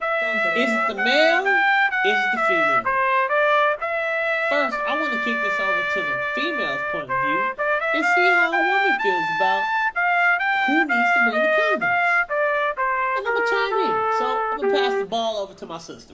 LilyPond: \new Staff \with { instrumentName = "trumpet" } { \time 4/4 \tempo 4 = 127 e''2 fis''4 g''4 | fis''4 e''4 c''4 d''4 | e''2 d''2~ | d''2. c''4 |
d''8 e''8 f''4 g''4 a''4~ | a''4 f''4 g''4 f''4 | dis''4 f''4 d''4 c''4 | ais'4 a'2 g'4 | }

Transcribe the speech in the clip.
Dun, dun, Is it the male? Is it the female? First, I want to kick this over to the female's point of view and see how a woman feels about who needs to bring the condoms. And I'm to chime in. So, I'm to pass the ball over to my sister.